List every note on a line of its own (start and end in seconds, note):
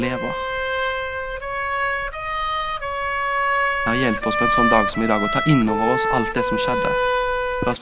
0.00 1.40 C5
1.40 2.10 C#5
2.12 2.80 D#5
2.80 4.20 C#5
4.20 4.91 D5
4.93 5.64 E5
5.66 6.34 A4
6.34 7.76 B4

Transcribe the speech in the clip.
leve. Herre, hjelp oss på en sånn dag som i dag å ta inn over oss alt det som skjedde. La oss